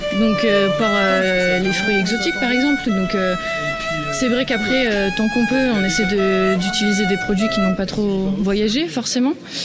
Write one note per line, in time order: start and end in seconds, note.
0.00 0.81 D5
0.81 1.21 E5
1.21 1.62 F#5
1.63 2.04 G5
2.04 2.86 F#5
2.87 4.47 E5
4.47 4.88 F#5
4.93 5.73 G#5
5.73 6.14 F#5
6.17 6.58 E5
6.58 7.38 F#5
7.38 7.79 E5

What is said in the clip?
Donc euh, par euh, les fruits exotiques, par exemple. Donc euh, c'est vrai qu'après, euh, tant qu'on peut, on essaie de- d'utiliser des produits qui n'ont pas trop voyagé, forcément.